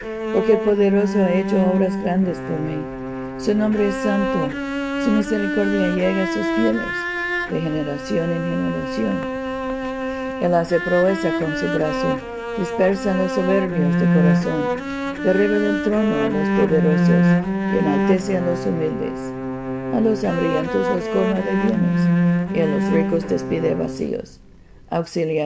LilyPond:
\new Staff \with { instrumentName = "cello" } { \time 4/4 \tempo 4 = 80 a4 g2 c4~ | c4 c'4 cis'4 d'4 | e'4 f'4 c'2~ | c'2~ c'16 f'8 e'8 d'8 c'16~ |
c'16 ais4 c'4 f4 b8 cis'16~ | cis'16 d'4 a8 g8 f4 g8.~ | g16 c2~ c8. c'8 b8 | a8 g8 f4 g4 c4 | }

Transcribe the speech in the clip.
porque el poderoso ha hecho obras grandes por mí. Su nombre es santo, su misericordia llega a sus fieles, de generación en generación. Él hace proeza con su brazo, dispersa los soberbios de corazón, derriba del trono a los poderosos y enaltece a los humildes. A los hambrientos los colma de bienes, y a los ricos despide vacíos. Auxilia